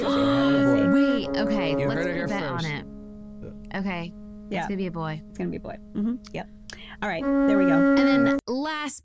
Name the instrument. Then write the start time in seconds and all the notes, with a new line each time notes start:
bassoon
0.00 C#4
1.22 C#3
2.41 G#3
7.18 C#4